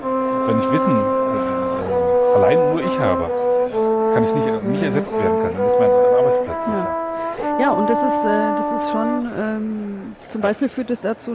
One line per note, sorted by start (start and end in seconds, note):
0.00 1.85 C4
1.87 2.78 B3
2.78 3.24 C4
3.24 3.69 B3
3.69 4.60 A3
4.60 5.06 G3
5.08 5.53 A3
5.53 6.46 B3
6.46 7.38 E4
7.41 9.25 D4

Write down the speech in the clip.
wenn ich Wissen äh, allein nur ich habe, kann ich nicht, nicht ersetzt werden kann, dann ist mein Arbeitsplatz sicher. Ja. Ja, und das ist, äh, das ist schon, ähm, zum Beispiel führt es das dazu,